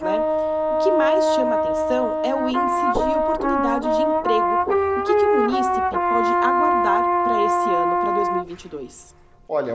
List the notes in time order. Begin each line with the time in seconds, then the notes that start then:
0.00 D#4
2.53 F4
2.97 D#4
3.41 C#4
3.81 D#4
4.24 F4
4.70 G4
5.07 G#4
5.51 F#4
5.93 F4